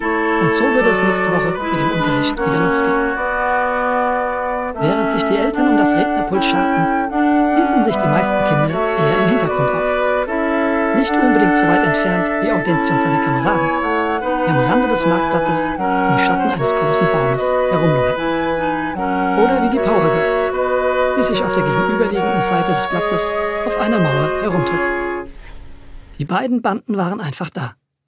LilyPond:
<<
  \new Staff \with { instrumentName = "flute" } { \time 4/4 \tempo 4 = 76 cis''4 d''4 b'4 cis''4 | d''2 e''4 fis''4 | g''4 fis''4 e''8 d''8 e''4 | d''4 e''4 fis''4 e''4 |
a''4 gis''8 fis''4. gis''4 | fis''4 e''4 dis''4 gis''4 | fis''4 e''4 dis''4 cis''4 | fis''4 dis''2 cis''4 | }
  \new Staff \with { instrumentName = "oboe" } { \time 4/4 a'2 b'4 fis'4~ | fis'2 a'2~ | a'2 b'4 cis''4 | b'4 a'2.~ |
a'4 cis''4 b'2 | ais'8. c''16 cis''4 b'2 | ais'4 cis''4 b'4 ais'4 | cis''2 c''4 gis'4 | }
  \new Staff \with { instrumentName = "clarinet" } { \time 4/4 e'4 fis'4 e'8 d'8 cis'4 | b2 cis'4 d'4 | e'4 d'8 cis'8 b4 fis'4~ | fis'4 e'4 d'2 |
e'2 dis'4 e'8 dis'8 | cis'4 fis'2 e'8 dis'8 | cis'4 fis'2. | ais'4 gis'4. fis'8 f'4 | }
  \new Staff \with { instrumentName = "bassoon" } { \time 4/4 a4 fis4 gis4 ais4 | b2 a4 d'4 | cis'4 d'4 g4 a4 | b4 cis'4 d'2 |
cis'4 b8 a8 b4 e4 | fis4 ais4 b4 e4 | fis4 ais4 b4 fis4~ | fis4 gis2 cis4 | }
>>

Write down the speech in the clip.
Und so würde es nächste Woche mit dem Unterricht wieder losgehen. Während sich die Eltern um das Rednerpult scharten, hielten sich die meisten Kinder eher im Hintergrund auf. Nicht unbedingt so weit entfernt wie Audencio und seine Kameraden, die am Rande des Marktplatzes im Schatten eines großen Baumes herumlungerten. Oder wie die Power Girls, die sich auf der gegenüberliegenden Seite des Platzes auf einer Mauer herumdrückten. Die beiden Banden waren einfach da,